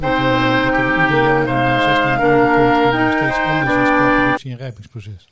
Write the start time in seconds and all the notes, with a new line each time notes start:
0.01 C4 D#4 C5 G5
0.72 G4
1.10 A#3
1.46 G#3 C5 F5
2.19 A#3 D4 A#4
2.91 D#4 G5
3.28 C5
3.64 B3 D4 D5